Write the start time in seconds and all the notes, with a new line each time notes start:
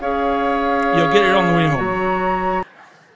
0.00 C#4 G#4 C#5 F5
1.75 F#3 F#4 A#5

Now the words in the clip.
You'll get it on the way home.